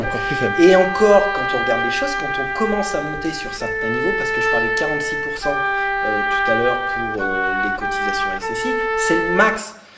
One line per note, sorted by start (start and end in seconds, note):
0.02 3.59 G4
3.59 5.39 A4
5.41 7.18 G4
7.18 7.78 F#4
7.79 8.39 G4
8.41 9.58 A4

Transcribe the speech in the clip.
Encore plus faible. Et encore, quand on regarde les choses, quand on commence à monter sur certains niveaux, parce que je parlais 46% euh, tout à l'heure pour euh, les cotisations SSI, c'est le max.